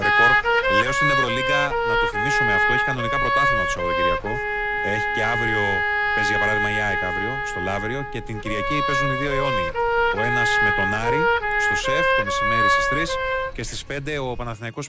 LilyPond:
\new Staff \with { instrumentName = "oboe" } { \time 4/4 \tempo 4 = 142 gis'4 ais'8 c''8 cis''4 c''4 | ais'4 gis'2 cis''4~ | cis''4 c''4 gis'2~ | gis'1~ |
gis'1 | cis''2 c''4 ais'4 | gis'2 ais'4 gis'4 | c''4 cis''2 c''4 | }